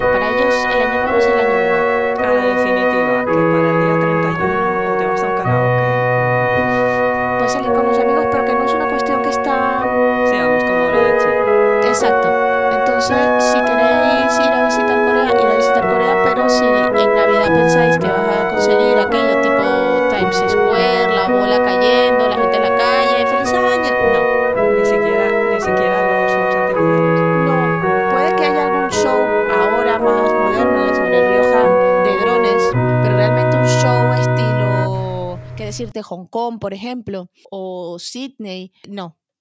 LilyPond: <<
  \new Staff \with { instrumentName = "trumpet" } { \time 4/4 \tempo 4 = 55 dis''4 e''4 dis''4 cis''4~ | cis''4 dis''2 cis''4~ | cis''4 dis''4. e''8 fis''4 | gis''2 fis''8 e''8 dis''8 e''8 |
gis''8 fis''4 e''8 fis''4 e''8 dis''8~ | dis''8 cis''4 dis''4 e''4 dis''8~ | dis''8 cis''2 b'4 cis''8 | dis''4 cis''4 b'2 | }
  \new Staff \with { instrumentName = "horn" } { \time 4/4 b'4 cis''4 b'2 | ais'4 b'2 cis''4~ | cis''4 b'2 cis''4 | dis''8 e''4 gis'8 cis''8 ais'8 b'4~ |
b'8 ais'8 b'8 cis''8 b'8 ais'4 b'8~ | b'8 cis''4 b'4. ais'8 b'8~ | b'4. ais'4 gis'4 fis'8~ | fis'1 | }
  \new Staff \with { instrumentName = "trombone" } { \time 4/4 fis'2. gis'4 | fis'1~ | fis'2 gis'4 fis'4~ | fis'8 e'16 dis'16 e'4 fis'4. e'8 |
b8 e'8 dis'8 cis'4 fis'4.~ | fis'2~ fis'8 e'4 fis'8~ | fis'8 gis'4 fis'4 dis'8 e'8 dis'8 | cis'8 b4 ais8 dis'2 | }
  \new Staff \with { instrumentName = "tuba" } { \time 4/4 b4 ais4 b4 e4 | fis4 b,4 b4 ais4~ | ais4 b4 ais8 gis8 ais4 | b2 ais8 fis8 b8 gis8 |
e8 fis8 gis8 ais4 fis16 gis16 fis8 b8~ | b8 ais4 b8 ais8 gis4 fis8~ | fis8 e4 fis4 gis4 ais8 | b4 fis4 b,2 | }
>>